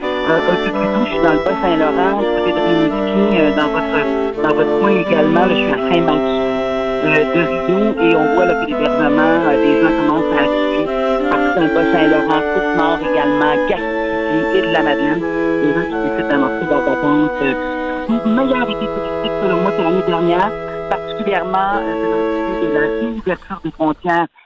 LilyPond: <<
  \new Staff \with { instrumentName = "clarinet" } { \time 4/4 \tempo 4 = 83 d''4 e''2 d''4 | e''2 d''2 | e''2. f''4 | e''8 d''8 c''4 d''4 e''8 f''8 |
g''4 fis''4 gis''4 a''4~ | a''4 gis''4 fis''2~ | fis''4 e''2.~ | e''2 cis''2 | }
  \new Staff \with { instrumentName = "horn" } { \time 4/4 fis'4 b'8 g'8 a'8 g'8 f'4 | ais'4 a'8 g'8 f'4 g'4~ | g'2. a'4 | b'4 a'4. g'4. |
a'2 b'4 cis''4~ | cis''4 gis'4 cis''4 b'4~ | b'1~ | b'2 a'2 | }
  \new Staff \with { instrumentName = "viola" } { \time 4/4 d'2 cis'4 d'4~ | d'4 cis'4 a4 b4 | c'1 | b4 e'4 d'4 c'8 d'8 |
e'4 d'2 e'4~ | e'1 | dis'4 gis'2.~ | gis'2 e'2 | }
  \new Staff \with { instrumentName = "bassoon" } { \time 4/4 b8 a8 g8 e8 a4 ais8 a8 | g4 a4 d4 g4 | c2 c'4 a4 | gis4 a4 b4 c'4 |
cis'4 d'4 b4 a4~ | a4 e4 a4 b4~ | b4 e2.~ | e2 a2 | }
>>